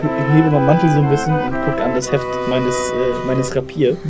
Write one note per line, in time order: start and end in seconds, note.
0.00 0.52 C4
0.00 1.26 E4
0.00 0.50 A4
0.00 0.26 E5
0.26 0.51 F#5
0.50 1.03 B3
0.50 1.00 B4
0.50 1.00 G5
1.00 1.28 A3
1.00 1.27 C5
1.00 1.50 F#5
1.26 1.50 B3
1.26 1.48 D#4
1.26 1.50 B4
1.48 2.00 C4
1.48 1.98 E4
1.48 1.75 G4
1.48 2.01 E5
1.77 2.01 A4
2.01 3.49 B3
2.01 3.49 F#4
2.01 3.49 B4
2.01 3.49 D#5